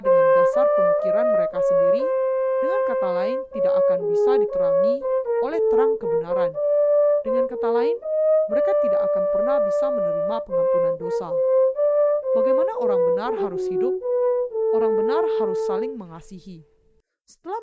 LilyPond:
\new Staff \with { instrumentName = "horn" } { \time 4/4 \tempo 4 = 120 c''4 d''4 dis''4 cis''4 | c''2. cis''4 | gis'4 cis''4 c''8 ais'8 a'4 | ais'8 c''8 d''4. c''8 ais'4 |
dis''4 d''2.~ | d''4 c''4 ais'8 c''4 d''8~ | d''8 c''4 b'4 a'16 g'16 fis'4 | b'4 a'2. | }